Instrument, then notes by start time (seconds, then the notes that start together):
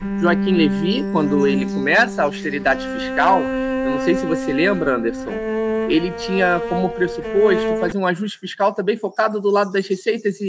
cello
0.00 G3
2.64 C4
5.29 A3
5.92 A#3
7.23 A3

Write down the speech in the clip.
Joaquim Levy, quando ele começa a austeridade fiscal, eu não sei se você lembra, Anderson, ele tinha como pressuposto fazer um ajuste fiscal também focado do lado das receitas e